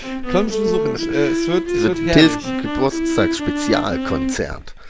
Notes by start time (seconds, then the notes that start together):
0.02 C4
0.24 B3
0.49 A3
0.98 E4
1.66 F4
1.93 E4
2.18 D4
2.42 C4
2.64 D4
2.92 E4
3.38 D4
3.86 C4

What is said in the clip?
Kommt besuchen. Es, äh, es wird, es wird wird herrlich. Tills Geburtstagsspezialkonzert.